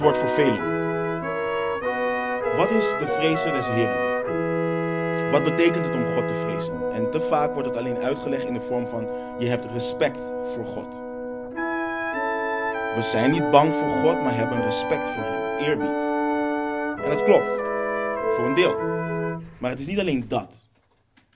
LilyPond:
<<
  \new Staff \with { instrumentName = "trumpet" } { \time 4/4 \tempo 4 = 99 b'2 cis''4 dis''4 | e''4 fis''8 e''8 dis''4 e''4~ | e''2. fis''4~ | fis''1~ |
fis''2. gis''4 | a''4 g''4 fis''2 | g''2 fis''2 | e''4 d''4 c''4 b'4 | }
  \new Staff \with { instrumentName = "horn" } { \time 4/4 fis'4 gis'4 ais'4 b'4~ | b'4 cis''4 b'2~ | b'1~ | b'1~ |
b'1 | a'1 | b'4 a'2. | b'2~ b'8 a'4 gis'8 | }
  \new Staff \with { instrumentName = "trombone" } { \time 4/4 dis'4 e'2 fis'4 | gis'4 fis'2 gis'4~ | gis'2. dis'4~ | dis'1~ |
dis'2. e'4~ | e'2 d'2~ | d'4 e'4 d'2 | b4 e'2. | }
  \new Staff \with { instrumentName = "tuba" } { \time 4/4 b4 e4 cis'4 b4 | ais8 gis8 ais4 b4 e4~ | e2. b4~ | b1~ |
b2. e'4 | cis'2 d'4 c'4 | b4 cis'4 d'2 | gis2 a4 e4 | }
>>